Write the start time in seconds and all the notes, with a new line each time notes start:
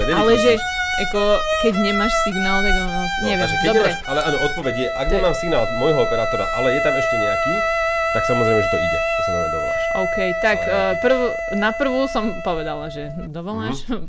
0.00 D#5
0.56 F#5
1.14 D#5
1.73 E5
2.31 F#5
2.87 G5
4.04 F#5
4.63 E5